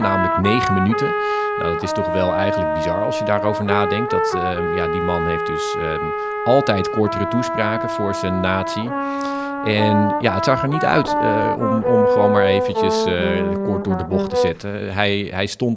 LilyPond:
\new Staff \with { instrumentName = "trombone" } { \time 4/4 \tempo 4 = 132 e'4 fis'4 gis'2 | dis'1 | gis'4 a'8 fis'8 gis'2~ | gis'2.~ gis'8 e'8~ |
e'2.~ e'8 cis'8~ | cis'4. d'4 e'4 fis'8 | e'16 d'4~ d'16 c'8 b2 | a4 g4. fis8 g8 b8 | }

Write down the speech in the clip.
namelijk negen minuten. Nou, dat is toch wel eigenlijk bizar als je daarover nadenkt. Dat, um, ja, die man heeft dus um, altijd kortere toespraken voor zijn natie. En ja, het zag er niet uit uh, om, om gewoon maar eventjes uh, kort door de bocht te zetten. Hij, hij stond